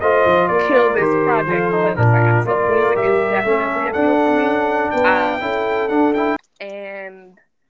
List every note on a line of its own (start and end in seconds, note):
0.00 0.25 A3
0.00 0.96 F4
0.00 0.48 C5
0.00 0.48 D#5
0.26 0.49 F3
0.48 0.97 A#3
0.48 1.46 A#4
0.48 0.97 D5
0.96 1.45 D#3
0.96 1.46 G4
0.96 1.96 C5
1.45 1.95 F3
1.45 1.72 F4
1.45 1.96 A4
1.72 1.95 D#4
1.95 2.44 A#2
1.95 2.45 D4
1.95 2.46 F4
1.95 2.45 A#4
2.44 2.68 A#3
2.44 2.94 F4
2.44 3.44 A#4
2.44 2.95 D5
2.68 2.92 A3
2.94 3.44 G3
2.94 3.43 G4
2.94 3.93 E5
3.44 3.93 A3
3.44 3.93 C#4
3.44 4.92 A4
3.93 5.40 D4
3.93 4.40 D4
3.93 4.90 F#5
4.40 4.89 C#4
4.90 5.41 B3
4.90 5.41 B4
4.90 5.88 G5
5.40 5.90 C#4
5.40 5.89 E4
5.40 6.37 A4
5.88 6.14 D4
5.88 6.37 D4
5.88 6.13 F#5
6.13 6.37 E4
6.13 6.37 G5